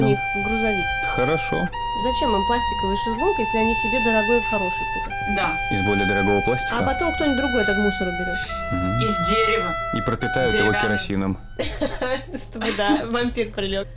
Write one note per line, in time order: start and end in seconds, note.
0.00 1.69 G5
1.72 3.18 A#5
3.18 5.08 A5
5.09 6.78 G5
6.78 8.47 F#5
8.47 10.16 E5
10.20 11.04 F#5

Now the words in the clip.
у них в грузовик. Хорошо. Зачем им пластиковый шезлонг, если они себе дорогой хороший купят? Да, Из более дорогого пластика. А потом кто-нибудь другой этот мусор уберет. Мгм. из дерева. И пропитают его керосином. Чтобы, да, вампир прилег.